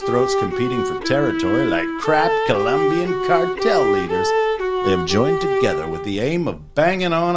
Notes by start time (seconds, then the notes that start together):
0.00 G4
0.50 F#4
1.03 E4
2.02 A4
2.54 G4
3.05 F#4
3.58 G4
4.08 A4
4.59 F#4
5.08 G4